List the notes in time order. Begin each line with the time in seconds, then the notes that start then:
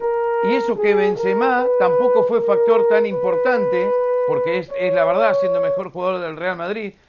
0.00 A#4
0.75 G#4
1.15 A#4
1.55 B4
2.34 A#4
3.10 B4
4.68 C#5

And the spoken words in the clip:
y eso que Benzema tampoco fue factor tan importante, porque es, es la verdad siendo mejor jugador del Real Madrid.